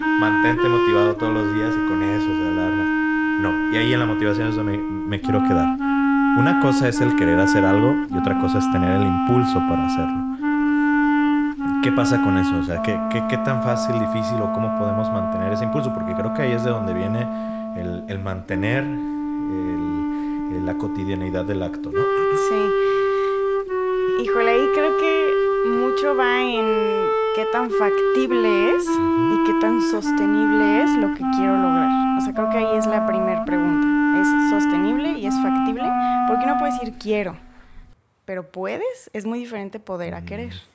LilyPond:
\new Staff \with { instrumentName = "clarinet" } { \time 4/4 \tempo 4 = 52 dis'8 f'8 dis'2.~ | dis'8 c'8 cis'4 d'4 c'4~ | c'4 d'4 cis'4 a4~ | a1 |
d'2. g'4~ | g'8 fis'8 g'2 a'4 | g'8 f'8 e'4 d'4 c'4 | a4 d'4. c'8 b4 | }